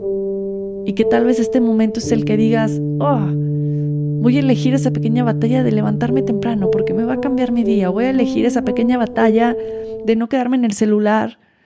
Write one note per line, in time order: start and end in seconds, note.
0.00 0.99 G3
0.99 2.01 A3
2.03 6.06 D3
6.06 6.57 G3
6.61 7.11 A3
7.11 7.61 B3
7.61 8.12 G3
8.12 8.63 C4
8.63 9.13 B3
9.13 10.15 A3